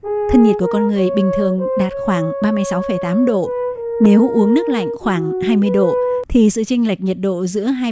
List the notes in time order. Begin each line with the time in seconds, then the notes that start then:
0.03 G#4
0.61 A#4
0.94 C#5
1.57 C5
1.88 C#5
3.43 B4
3.75 A#4
5.01 F#4
5.61 B4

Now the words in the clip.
Thân nhiệt của con người bình thường đạt khoảng 36,8 độ. Nếu uống nước lạnh khoảng 20 độ thì sự chênh lệch nhiệt độ giữa hai